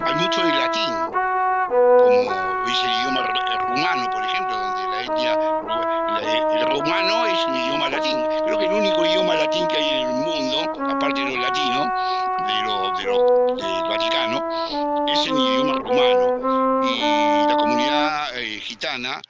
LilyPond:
\new Staff \with { instrumentName = "trombone" } { \time 4/4 \tempo 4 = 106 e'2 fis'4 b4 | fis'1~ | fis'4 dis'4 e'4 dis'4 | e'2 dis'2~ |
dis'2. cis'4 | fis'2. b4 | e'2 d'4 c'4 | b4 c'4 d'2 | }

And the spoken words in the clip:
hay mucho de latín, como es el idioma rumano, por ejemplo, donde la etnia, el rumano es un idioma latín. Creo que el único idioma latín que hay en el mundo, aparte de los latinos, de los, de los del Vaticano, es en idioma rumano. Y la comunidad eh, gitana